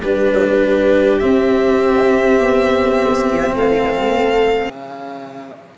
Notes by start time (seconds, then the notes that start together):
0.00 G3 D4 G4 B4
1.18 C4 E5
2.38 B3
3.54 A3 A4 F5